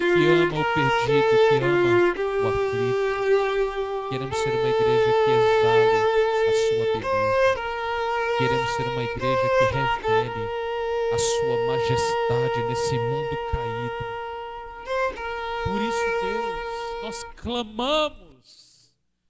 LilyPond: \new Staff \with { instrumentName = "violin" } { \time 4/4 \tempo 4 = 111 f'4 ais'4 a'4 f'4 | g'1 | a'1~ | a'4 c''4 ais'2~ |
ais'4 c''4 ais'8 a'8 ais'4~ | ais'1~ | ais'2.~ ais'8 c''8 | ais'1 | }